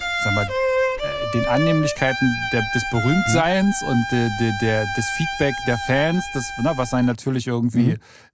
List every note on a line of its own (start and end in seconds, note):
0.00 0.48 F5
0.48 0.97 C5
0.98 1.97 D5
1.97 2.94 G5
2.94 3.43 F5
3.43 7.12 G5